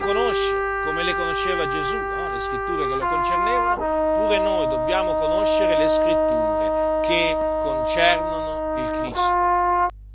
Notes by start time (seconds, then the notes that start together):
0.00 G4
3.01 F4
3.79 D#4
9.14 F4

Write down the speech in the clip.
conoscere come le conosceva Gesù, no? le scritture che lo concernevano, pure noi dobbiamo conoscere le scritture che concernono il Cristo.